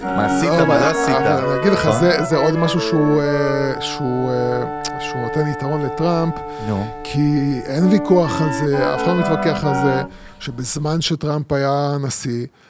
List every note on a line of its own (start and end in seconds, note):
0.00 0.47 F#3
0.00 0.47 C#4
0.00 0.46 A#4
0.00 0.46 F#5
0.46 0.91 C#4
0.46 0.90 E4
0.46 1.36 C#5
0.46 0.93 G#5
0.90 1.37 A#3
0.90 1.36 C#4
0.90 1.39 F#5
1.36 1.60 B3
1.36 1.81 F#4
1.36 2.28 B4
1.36 1.84 D#5
1.60 1.83 A3
1.81 2.08 G#3
1.81 2.27 B3
1.81 2.53 E5
2.08 2.28 F#3
2.28 2.74 E3
2.28 3.21 E4
2.28 2.52 A4
2.53 2.75 G#4
2.53 2.75 D5
2.75 3.21 A3
2.75 8.70 A4
2.75 3.21 C#5
3.21 7.78 D3
3.21 8.23 D4
3.21 3.67 D5
3.67 8.22 F#5
7.78 8.23 D4
8.22 8.69 C#4
8.22 8.69 E4
8.22 8.68 A5
8.70 8.93 B3
8.70 8.93 D4
8.70 9.61 B4
8.70 8.91 G5
8.91 9.16 A3
8.91 9.16 C#4
8.91 9.14 F#5
9.16 9.62 G3
9.16 9.62 B3
9.16 9.60 E5
9.60 10.08 F#3
9.60 10.08 C#4
9.60 10.07 A#4
9.60 10.06 F#5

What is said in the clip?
מה עשית, מה לא עשית. אבל אני אגיד לך, נכון? זה- זה עוד משהו שהוא, אה, אה, נותן יתרון לטראמפ. כי אין ויכוח על זה, אף אחד לא מתווכח על זה, שבזמן שטראמפ היה נשיא,